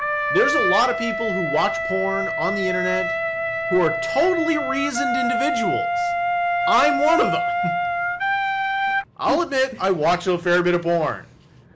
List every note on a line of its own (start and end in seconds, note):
0.00 0.82 D5
0.82 4.93 E5
4.94 8.20 F5
8.20 9.02 G5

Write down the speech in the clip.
There's a lot of people who watch porn on the internet who are totally reasoned individuals. I'm one of them. I'll admit I watch a fair bit of porn.